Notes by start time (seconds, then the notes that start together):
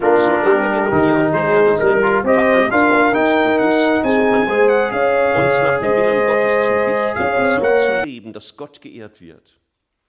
0.00 A#3 D4 F4 A#4
0.44 G3 G4
0.91 D#3 D#4
1.32 G#3 G#4 C5
1.78 G3 A#4
2.02 F4
2.23 C4 G4 C5 D#5
2.71 D4 F4 A#4 F5
3.11 D#4 G5
3.58 F#5
4.03 C4 G#4 G#5
4.47 G#3 G#4 C5
4.68 F#5
4.91 C#4 C#5 F5
5.36 C#3
5.80 G#3 C5 D#5
7.14 C#4 C#5 F5
7.38 C4
7.59 A#3 A#4 F#5